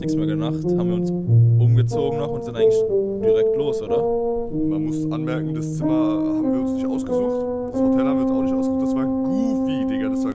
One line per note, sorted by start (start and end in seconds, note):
0.00 0.63 D#3
0.63 1.26 F3
1.26 1.91 A#2
1.91 2.55 A#3
2.57 2.89 A3
2.89 3.21 G3
3.21 3.85 A3
3.87 4.50 A#3
4.50 5.79 D#3
5.81 6.42 D#4
6.42 7.06 C4
7.08 7.73 B3
7.73 10.31 C4